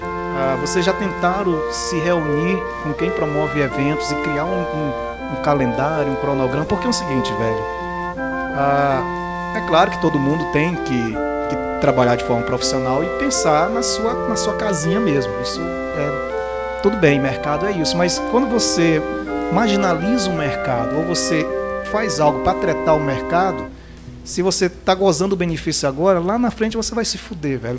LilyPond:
<<
  \new Staff \with { instrumentName = "trumpet" } { \time 4/4 \tempo 4 = 81 c''2 d''2 | e''4 f''4 g''2~ | g''4 a''2 g''4 | a''2~ a''8 g''8 f''4~ |
f''4 e''4 f''8 e''8 d''4~ | d''4 e''4 fis''4 g''4~ | g''2 f''4 g''8 f''8 | dis''4 d''4 c''2 | }
  \new Staff \with { instrumentName = "horn" } { \time 4/4 a'2 ais'2~ | ais'4 a'4 d''4 c''4~ | c''1~ | c''2. d''4~ |
d''4 c''2. | b'4 c''2 d''4 | c''2 b'8 c''8 d''4~ | d''8 c''4 b'8 g'2 | }
  \new Staff \with { instrumentName = "trombone" } { \time 4/4 f'1 | g'4 f'2 e'8 d'8 | e'4 f'2 e'16 f'16 e'8 | f'2~ f'8 g'8 a'4 |
g'2 f'8 g'8 a'4 | g'2 a'4 g'8 f'8 | dis'8 f'8 g'4 gis'4 g'4~ | g'2 dis'2 | }
  \new Staff \with { instrumentName = "tuba" } { \time 4/4 f2 ais4 a8 ais8 | a8 g8 d'16 a16 d'8 ais4 c'8 ais8 | a8 g8 f8 g8 a8 f8 c'4 | f2 f'8 e'8 d'8 c'8 |
b4 c'8 b8 a8 g8 f4 | g4 c'8 b8 a4 b4 | c'8 d'8 dis'4 d'8 c'8 b8 g8 | c'4 g4 c'2 | }
>>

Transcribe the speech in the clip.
Ah, vocês já tentaram se reunir com quem promove eventos e criar um, um- um calendário, um cronograma? Porque é o seguinte, velho. ah, é claro que todo mundo tem que, que trabalhar de forma profissional e pensar na sua, na sua casinha mesmo. Isso é tudo bem, mercado é isso. Mas quando você marginaliza o mercado ou você faz algo para tretar o mercado, se você está gozando o benefício agora, lá na frente você vai se fuder, velho.